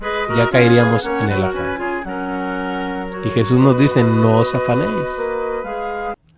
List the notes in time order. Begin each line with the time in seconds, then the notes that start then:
0.00 G#3 G#4 B4 D#5
0.27 F#4 A#4
0.50 C#4 F4 G#4 F5
0.76 B3 G#4
1.00 A#3 C#4 C#5 F#5
1.28 F#3 F#4 B4
1.41 A#4
1.53 C#4 B4 G#5
1.76 C#3 F4 G#4
2.04 F#3 C#4 A#4 F#5
3.10 F#4 C#5
3.58 B3 B4 D#5
5.16 A#3
5.63 G#3 G#4 F5